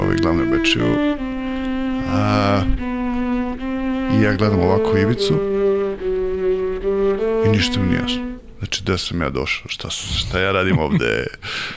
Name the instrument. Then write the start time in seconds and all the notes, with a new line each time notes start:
viola
0.00 E4
0.78 D4
1.17 C4
2.78 B3
3.58 C4
4.40 A3
5.16 G3
6.00 F#3
6.82 G3
7.18 A3
7.58 B3